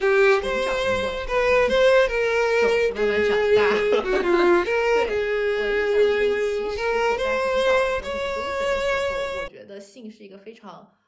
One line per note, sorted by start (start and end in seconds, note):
0.00 0.42 G4
0.42 1.26 C5
1.27 1.69 B4
1.69 2.07 C5
2.07 2.92 A#4
2.96 4.01 G#4
4.04 4.23 F#4
4.23 4.65 F4
4.65 5.07 A#4
5.08 6.76 G#4
6.76 7.17 A#4
7.17 8.02 C5
8.03 9.48 C#5